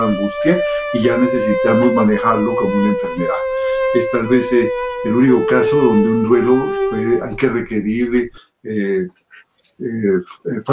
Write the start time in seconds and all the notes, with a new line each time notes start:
0.00 D5
1.02 C5
2.11 B4
3.17 C5
4.23 B4
5.25 A4
6.30 G4